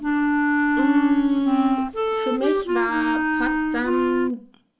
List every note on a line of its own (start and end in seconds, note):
0.00 1.42 D4
1.42 1.90 C4
1.93 2.40 A4
2.40 2.64 G4
2.65 2.88 F4
2.88 3.82 D#4
3.82 4.30 F4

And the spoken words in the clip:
Mm, für mich war Potsdam